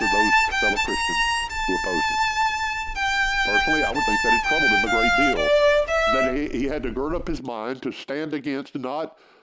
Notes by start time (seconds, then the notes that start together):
0.00 A5
0.51 G5
0.75 A5
0.87 A#5
1.49 A5
2.94 G5
3.94 A5
4.43 G5
4.86 F5
5.36 D5
5.87 E5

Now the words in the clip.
of those fellow Christians who opposed him. Personally, I would think that it troubled him a great deal that he, he had to gird up his mind to stand against not